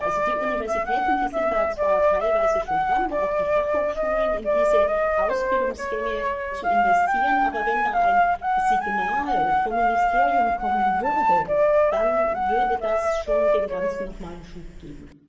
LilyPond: \new Staff \with { instrumentName = "flute" } { \time 4/4 \tempo 4 = 136 d''4. e''8 fis''4 e''4 | d''4 e''4 fis''4 d''4~ | d''4 dis''4 d''4 dis''4 | c''4 cis''2 f''4 |
g''4 gis''4 f''4 fis''4 | gis''4 fis''4 f''2 | fis''4 a''4 d''4 e''4 | fis''4 e''4 d''4 cis''4 | }